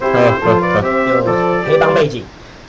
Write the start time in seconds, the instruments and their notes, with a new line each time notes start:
0.00 tuba C4, trombone E4, horn G4, trumpet C5
0.40 tuba F3, trombone F4, horn A4
0.60 horn B4, trumpet D5
0.81 tuba C4, trombone G4, horn C5, trumpet E5
1.24 tuba F3, trombone A4, trumpet D5
1.64 tuba G3, trombone G4, horn B4
1.84 trombone F4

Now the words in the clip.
有黑帮背景，